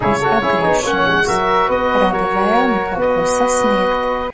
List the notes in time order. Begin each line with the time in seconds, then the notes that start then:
0.00 C#3 E4 G#4 C#5
0.20 F#4 A4
0.42 C#4 E4 G#4
0.62 B3 D#4
0.81 A#3 C#4 C#5 F#5
1.07 G#3
1.24 F#3 F#4 A#4 E5
1.67 B3 B4 D#5
2.11 F#3 A#4 C#5
2.96 B3 B4 D#5